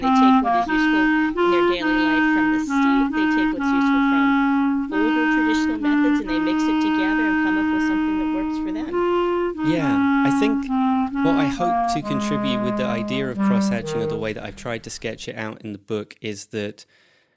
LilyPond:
\new Staff \with { instrumentName = "clarinet" } { \time 4/4 \tempo 4 = 135 c'4 ais8 dis'4. f'4 | dis'2 cis'4 dis'4 | cis'2. dis'4~ | dis'4 d'4 dis'2~ |
dis'1 | f'4. dis'8 cis'2 | c'4 cis'4 ais4 gis4~ | gis2 g4 dis4 | }